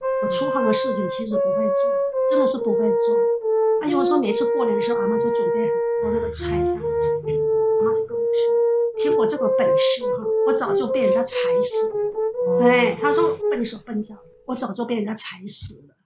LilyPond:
\new Staff \with { instrumentName = "horn" } { \time 4/4 \tempo 4 = 141 c''2. cis''4~ | cis''4 c''4 ais'2 | a'4 f'4 ais'2~ | ais'2. f'4 |
ais'4 a'2 ais'4~ | ais'4 a'4 c''4. b'8 | a'4 g'8 c''4 b'4 a'8 | gis'8 a'8 b'4. a'4 gis'8 | }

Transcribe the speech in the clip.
我厨房的事情其实不会做的，真的是不会做。啊，有时候每次过年的时候，阿妈就准备很多那个菜这样子，妈妈就跟我说：“凭我这个本事哈，我早就被人家踩死了。”哎，她说笨手笨脚的，我早就被人家踩死了。